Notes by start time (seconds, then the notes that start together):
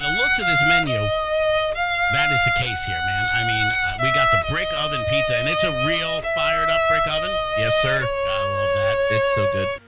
0.00 F#5
0.40 F5
0.86 D#5
1.74 F5
2.65 F#5
3.98 E5
4.42 D#5
6.23 E5
7.09 D#5
8.00 C#5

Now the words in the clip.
the looks of this menu, that is the case here, man. I mean, uh, we got the brick oven pizza, and it's a real fired up brick oven. Yes, sir. I love that. It's so good.